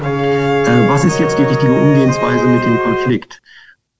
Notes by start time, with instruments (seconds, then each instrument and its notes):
0.00 double bass C#3, horn G#4, trumpet C#5, violin F5
1.04 double bass F#3, horn A#4, violin D#5
2.08 double bass G#3, horn G#4, trumpet C5
2.59 horn F#4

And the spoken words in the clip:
äh, was ist jetzt die richtige Umgehensweise mit dem Konflikt.